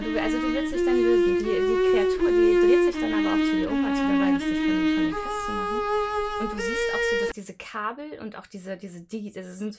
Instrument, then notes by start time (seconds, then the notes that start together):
viola
0.01 D#4
0.73 F4
1.44 F#4
2.20 F4
2.93 D#4
3.68 C#4
4.39 D#4
5.11 G#4
6.58 A#4